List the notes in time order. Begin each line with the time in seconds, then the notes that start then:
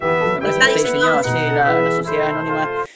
0.00 E3 B3 G4 E5
0.19 F#3 A4
0.40 G3 E4 B4 G5
0.64 A3
0.82 B3 F#5
1.03 E5
1.22 B2 D#4 F#5
1.45 A4
1.63 E3 B3 G#4 E5
2.03 A3 E4 A4 C5
2.48 F4